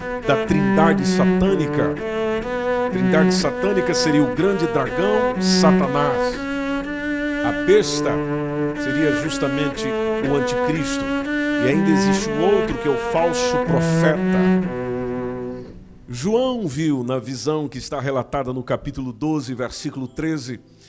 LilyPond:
\new Staff \with { instrumentName = "cello" } { \time 4/4 \tempo 4 = 123 b8 a8 g4 fis4 d4 | a4 b4 fis4 b4~ | b4 ais4 b4 fis4 | b4 cis'4 d'2 |
d2 d'4 cis'4 | a4 b4 cis'4 d'4 | g4 a4 ais4 b4 | e4 fis4 b,2 | }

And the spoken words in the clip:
da trindade satânica, trindade satânica seria o grande dragão Satanás. A besta seria justamente o anticristo. E ainda existe o outro que é o falso profeta, João viu na visão que está relatada no capítulo 12, versículo 13,